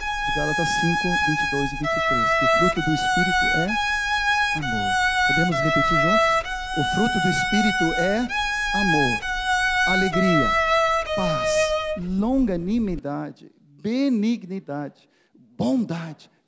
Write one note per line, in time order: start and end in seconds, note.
0.00 1.83 G#5
1.83 2.75 E5
2.76 3.67 F#5
3.67 4.59 G#5
4.62 5.51 F#5
5.51 6.43 E5
6.44 8.28 F#5
8.28 9.21 G#5
9.21 10.12 F#5
10.12 11.04 E5
11.06 11.98 D#5